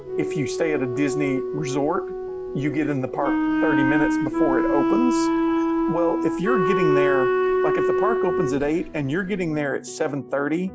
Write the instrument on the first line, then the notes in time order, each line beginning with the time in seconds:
clarinet
0.00 F#4
3.21 D#4
4.30 E4
6.42 F#4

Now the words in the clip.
if you stay at a Disney resort, you get in the park 30 minutes before it opens. Well, if you're getting there, like if the park opens at 8 and you're getting there at 7:30